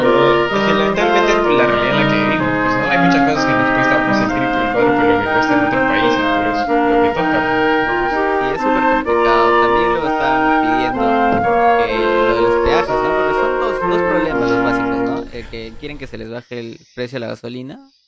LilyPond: <<
  \new Staff \with { instrumentName = "flute" } { \time 4/4 \tempo 4 = 126 d''4 dis''4 f''8 dis''8 d''4 | dis''4 c''4 f''4 dis''4~ | dis''4 f''2 g''4~ | g''4 f''2 g''4~ |
g''2 a''4 ais''4~ | ais''4 g''2 f''4~ | f''4 c''4 cis''4 dis''4 | c''2 ais'2 | }
  \new Staff \with { instrumentName = "oboe" } { \time 4/4 ais'2 c''4 ais'4~ | ais'4 gis'2 g'4~ | g'4 c''4 ais'2 | c''2 ais'2~ |
ais'2 c''4 d''4~ | d''4 ais'2 c''4 | cis''4 c''4 ais'8 a'8 ais'4~ | ais'4 a'4 f'2 | }
  \new Staff \with { instrumentName = "clarinet" } { \time 4/4 f'4 g'4 f'2 | dis'2 cis'4 dis'4~ | dis'2 d'4 dis'4~ | dis'2 d'4 dis'4~ |
dis'8 f'8 g'4 dis'4 f'4~ | f'4 dis'2 c'4 | ais4 f'2 fis'4~ | fis'4 f'8 dis'8 cis'2 | }
  \new Staff \with { instrumentName = "bassoon" } { \time 4/4 ais4 g4 a4 ais8 gis8 | g4 gis4 cis'4 c'4~ | c'8 g8 gis4 ais4 dis'8 d'8 | c'8 ais8 gis4 ais4 dis4~ |
dis4 dis'4 c'4 ais4~ | ais4 dis'2 a4 | ais4 a4 ais4 dis4~ | dis4 f4 ais,2 | }
>>